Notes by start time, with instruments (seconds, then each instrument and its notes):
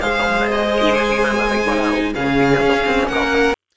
0.00 cello G#3, viola G#4, violin C5 F5
0.51 violin D#5
0.94 violin G#5
1.66 viola D#4
2.13 cello C#3, viola C#4, violin G#4 F5
2.61 cello C#4
2.86 cello C4
3.07 cello A#3, violin A#4 F#5